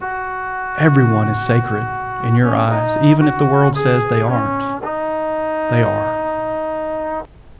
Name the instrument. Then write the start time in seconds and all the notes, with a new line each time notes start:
trombone
0.00 F#4
2.42 C#4
2.70 D#4
3.20 F#4
3.75 G#4
4.28 C#4
4.83 D#4